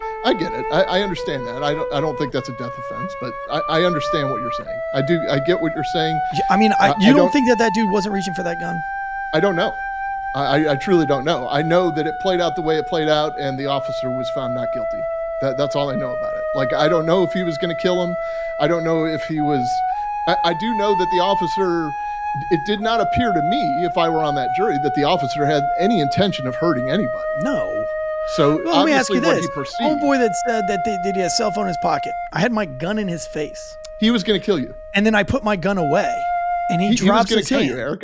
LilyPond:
\new Staff \with { instrumentName = "flute" } { \time 4/4 \tempo 4 = 52 a'4 b'4 cis''4 d''4 | e''4 fis''8 g''8 a''4 g''4~ | g''4.~ g''16 fis''2 e''16~ | e''4.~ e''16 dis''4 e''4~ e''16~ |
e''8. fis''8 gis''8 a''4 gis''4 f''16~ | f''8. fis''4 f''4 dis''4~ dis''16~ | dis''8. cis''4 f''2~ f''16 | dis''2. f''4 | }